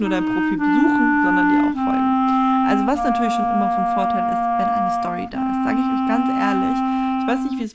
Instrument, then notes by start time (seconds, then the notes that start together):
clarinet
0.00 D#4
0.57 D4
1.73 C4
2.93 A#3
5.33 C4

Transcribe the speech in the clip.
nur dein Profil besuchen, sondern dir auch folgen. Also was natürlich schon immer von Vorteil ist, wenn eine Story da ist. Sage ich euch ganz ehrlich. Ich weiß nicht, wie es